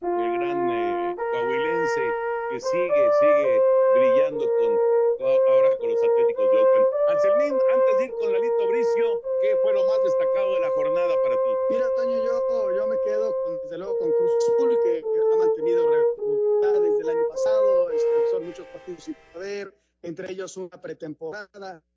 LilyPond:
\new Staff \with { instrumentName = "horn" } { \time 4/4 \tempo 4 = 104 f'2 ais'2~ | ais'8 c''8 d''4 c''4. ais'8~ | ais'4 c''4 ais'4 c''4 | d''4 c''4 ais'2 |
c''1~ | c''1 | ais'2 a'4 ais'4 | gis'4. ais'8 c''4 ais'4 | }